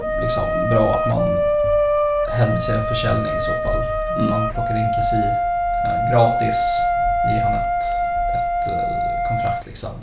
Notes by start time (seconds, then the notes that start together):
0.00 D#5
1.14 D5
2.25 D#5
4.53 F5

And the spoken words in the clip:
liksom bra att man ser en försäljning i så fall. Mm. Man plockar in Kessie eh, gratis, ger han ett, ett eh, kontrakt liksom.